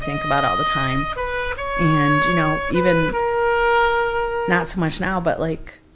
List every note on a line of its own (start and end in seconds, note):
0.00 1.15 D#5
1.15 1.54 B4
1.57 2.73 C#5
2.73 3.12 B4
3.12 4.68 A#4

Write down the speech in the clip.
think about all the time. And, you know, even not so much now, but like